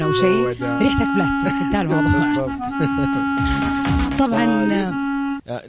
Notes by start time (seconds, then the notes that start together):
0.00 F#4
0.58 C#4
1.88 D4
2.43 C#4
2.57 B3
2.69 C#4
4.29 D#4
4.86 C#4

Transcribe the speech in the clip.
أو شيء. ريحتك بلاستيك انتهى الموضوع طبعا آه،. آه،